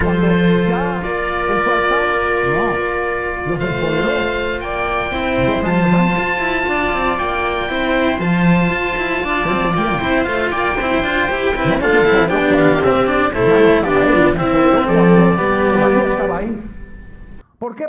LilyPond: <<
  \new Staff \with { instrumentName = "oboe" } { \time 4/4 \tempo 4 = 117 c''2 d''2~ | d''2. f''4~ | f''4 g''2 a''4~ | a''2 g''2 |
a''2. g''4 | f''8 g''2~ g''8 f''4 | g''8 f''8 e''8 d''8 c''4 d''4 | e''4 d''2. | }
  \new Staff \with { instrumentName = "viola" } { \time 4/4 a'2 ais'2~ | ais'2. c''4~ | c''4 d''4 c''2~ | c''4 d''2 c''4~ |
c''2 d''4. c''8~ | c''8 d''8 c''4. b'8 a'4 | g'2 a'4 g'8 f'8 | e'4 a'4 g'2 | }
  \new Staff \with { instrumentName = "cello" } { \time 4/4 f'1~ | f'1~ | f'2 e'4 f'4~ | f'2. e'4 |
f'2.~ f'8 e'8 | f'4 e'8 f'8 g'8 e'8 f'8 e'8 | d'4 c'8 d'8 e'4 d'4 | c'2 b2 | }
  \new Staff \with { instrumentName = "cello" } { \time 4/4 f2 ais2~ | ais2. a4~ | a4 ais4 c'4 f4 | f'8 e'8 d'8 c'8 ais4 c'4 |
f4 f'8 e'8 d'8 c'8 ais8 c'8 | a8 ais8 c'8 d'8 e'8 c'8 d'8 c'8 | b4 c'4 a4 b4 | c'4 f4 g2 | }
>>